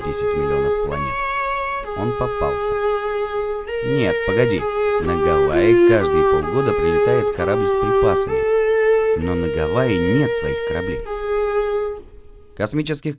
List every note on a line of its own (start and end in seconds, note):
0.00 0.91 G#4
0.91 1.84 C#5
1.84 3.67 G#4
3.67 4.58 A#4
4.58 5.04 G#4
5.05 5.51 G4
5.53 5.99 F4
6.00 6.42 G4
6.42 7.34 G#4
7.38 8.28 G4
8.28 9.20 A4
9.21 11.05 A#4
11.05 11.97 G#4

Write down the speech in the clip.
10 миллионов планет. Он попался. Нет, погоди. На Гавайи каждые полгода прилетает корабль с припасами. Но на Гавайи нет своих кораблей. «Космических